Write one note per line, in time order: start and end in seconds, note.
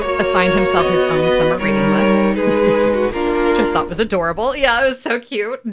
0.00 0.79 A#3
0.00 1.57 F#4
0.00 0.77 C#5
0.00 1.18 C#5
0.78 1.59 B3
0.78 1.55 D#5
1.18 1.57 B4
1.57 2.36 G3
1.57 3.12 D#4
1.57 2.34 A#4
1.57 2.35 C#5
2.35 3.11 G#3
2.35 2.92 G#4
2.35 3.12 B4
2.93 3.12 F#4
3.11 3.88 A#3
3.11 3.91 D4
3.11 3.90 F4
3.11 3.89 A#4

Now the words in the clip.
assigned himself his own summer reading list I love it. which I thought was adorable. Yeah, it was so cute.